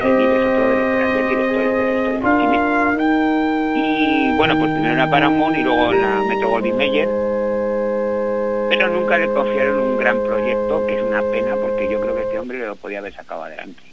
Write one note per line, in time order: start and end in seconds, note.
0.00 2.21 C4
0.00 1.48 G4
0.00 2.21 C5
0.00 2.20 D#5
1.48 2.21 G#4
2.21 2.93 D4
2.21 2.94 F4
2.21 6.59 A#4
2.21 2.97 F5
2.93 4.39 D#4
2.93 12.44 D#4
2.93 5.90 G5
4.43 5.13 D#3
5.13 5.86 D#4
5.88 6.58 G3
5.88 6.60 A#5
6.58 12.44 G#3
6.58 12.44 C5
6.58 12.44 G#5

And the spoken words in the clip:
DeMille es otro de los grandes directores de la historia del cine. Y bueno, pues primero en la Paramount y luego en la Metro Goldwyn Mayer. Pero nunca le confiaron un gran proyecto, que es una pena porque yo creo que este hombre lo podía haber sacado adelante.